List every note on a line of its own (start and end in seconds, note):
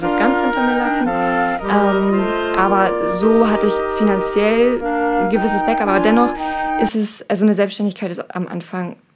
0.00 0.52 D4
0.00 0.54 F4
0.00 1.05 A#4
0.00 0.53 F5
0.52 1.04 D#4
0.52 0.80 D#4
0.52 1.06 G5
0.80 1.06 D4
1.04 1.57 F3
1.04 1.60 C4
1.04 1.58 A4
1.04 1.58 F5
1.58 2.15 G3
1.58 2.08 G4
1.58 2.12 A#4
1.58 2.64 D#5
2.08 3.14 F4
2.08 2.66 C5
2.15 2.65 A3
2.65 3.18 A#3
2.65 6.89 A#4
2.65 3.19 D5
3.18 4.78 D#3
3.18 4.77 G4
3.18 4.78 D#5
4.78 5.31 A#3
4.78 5.29 D4
4.78 5.33 F5
5.29 5.82 D#4
5.29 5.84 G5
5.82 6.35 D4
5.82 6.37 F4
5.82 6.37 G#5
6.35 6.88 D#4
6.35 6.89 D#4
6.35 6.89 G5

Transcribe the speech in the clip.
das ganz hinter mir lassen. Ähm, aber so hatte ich finanziell ein gewisses Backup, aber dennoch ist es, also eine Selbstständigkeit ist am Anfang